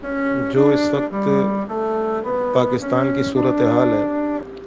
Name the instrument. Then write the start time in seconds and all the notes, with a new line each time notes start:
bassoon
0.02 C#4
0.55 D4
1.11 G3
1.68 A3
2.23 B3
2.79 C#4
3.33 D4